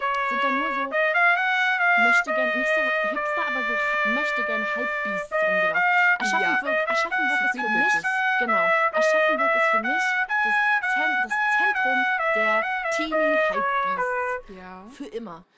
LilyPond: \new Staff \with { instrumentName = "trumpet" } { \time 4/4 \tempo 4 = 133 cis''2 dis''8 f''8 fis''4 | f''4 dis''2 d''4~ | d''2.~ d''8. dis''16~ | dis''8. f''4 fis''4 dis''8 e''8 fis''16~ |
fis''8. gis''4 fis''4 e''4 dis''16~ | dis''8. e''4 fis''4 gis''4~ gis''16 | fis''4 gis''4 fis''4 e''4 | fis''8 e''8 dis''4 cis''4 b'4 | }